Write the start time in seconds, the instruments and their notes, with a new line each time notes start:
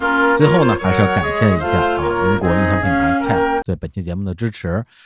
0.00 bassoon A#3, clarinet C#4, oboe F4, flute A#4
0.39 clarinet F4, oboe A#4, flute C#5
0.61 oboe C5
0.78 bassoon F#3, clarinet A#4, oboe C#5, flute F#5
1.20 bassoon G#3, clarinet G#4, flute D#5
1.58 bassoon A3, clarinet F4, oboe C5, flute F5
1.98 bassoon A#3, oboe A#4, flute C#5
2.41 bassoon C4, clarinet D#4, oboe G#4, flute D#5
2.80 bassoon C#4, clarinet C#4, flute F5
3.20 bassoon A#3, oboe A#4, flute G5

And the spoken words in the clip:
最后呢，还是要感谢一下啊，英国音响品牌 CAF 对本期节目的支持，